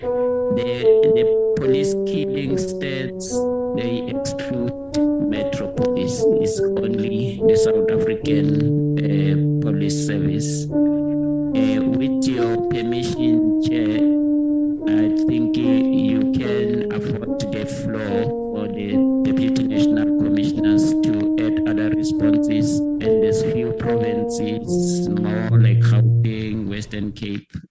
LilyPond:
\new Staff \with { instrumentName = "tuba" } { \time 4/4 \tempo 4 = 73 b4 a4 g4 fis4 | b4 cis'4 d'8 cis'8 b8 a8 | g4 a4 d2~ | d4 d'4 c'4 f'4 |
dis'4 d'4 dis'4 c'4 | gis4 cis'4 ais4 c'4 | d'4 dis'2 d'4 | a4 ais4 f4 ais,4 | }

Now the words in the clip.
The, the police killing stats, they exclude metropolis is only the South African uh, police service. Uh, with your permission, Chair, I think you can afford the floor for the Deputy National Commissioners to add other responses. And there's few provinces, more like Gauteng, Western Cape,